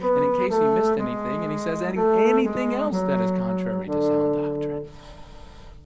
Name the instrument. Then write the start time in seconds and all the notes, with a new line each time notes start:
bassoon
0.00 B3
0.49 A3
0.97 G#3
1.94 A3
2.43 G#3
2.90 F#3
3.86 D3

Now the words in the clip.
And in case he missed anything, and he says any, anything else that is contrary to sound doctrine,